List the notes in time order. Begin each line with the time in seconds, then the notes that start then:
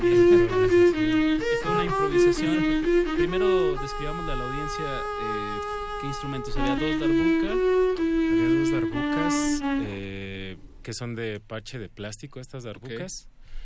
0.00 F4
0.49 F#4
0.69 F4
0.92 D#4
1.40 A#4
1.63 G#4
1.89 G4
2.11 F4
2.36 D#4
2.84 F4
3.06 D#4
3.16 F4
3.27 F#4
3.75 G#4
6.56 C#4
6.77 D#4
7.00 E4
7.49 F#4
7.98 E4
8.92 D4
9.60 C#4